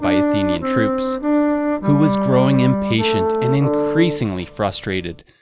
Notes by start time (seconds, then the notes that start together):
0.00 D4
0.60 C4
1.21 D4
1.81 G3
2.97 A3
3.59 D3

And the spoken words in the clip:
by Athenian troops who was growing impatient and increasingly frustrated